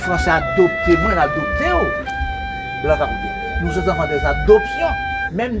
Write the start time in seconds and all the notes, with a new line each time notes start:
0.00 F#5
0.40 E5
1.20 D5
2.05 G5
3.65 F#5
4.48 G5